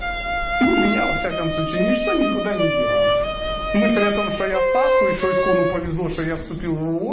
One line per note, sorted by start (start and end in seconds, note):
0.00 1.29 F5
1.29 2.58 D#5
2.58 3.23 D5
3.23 4.52 D#5
4.53 5.17 C5
5.19 5.83 C#5